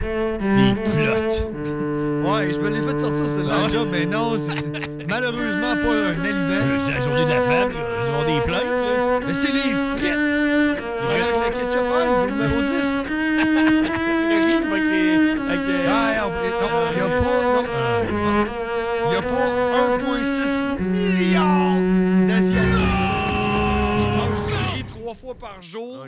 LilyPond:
\new Staff \with { instrumentName = "cello" } { \time 4/4 \tempo 4 = 78 a8 g8 a4 d2~ | d2. d'4 | cis'4 b4 ais4 b4 | cis'4 d'4 ais4 b4 |
cis'4 dis'4 e'4 dis'4 | cis'4 ais4 b4 ais8 gis8 | ais4 b4 cis'4 fis4~ | fis2 gis2 | }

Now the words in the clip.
des plots. Ouais, je me l'ai fait sortir, celle-là, Ah à ouais? job, mais non, c'est malheureusement pas un aliment. Euh, c'est la journée de la femme, ils avoir des plaintes, là. Et C'est les frites! Des frites. avec le ketchup Heinz au numéro 10. Puis le riz avec les. Avec, euh, Ah, on- non, il ah, n'y a ok. pas. Non. Ah. Il n'y a pas 1,6 milliard d'Asiatiques trois fois par jour.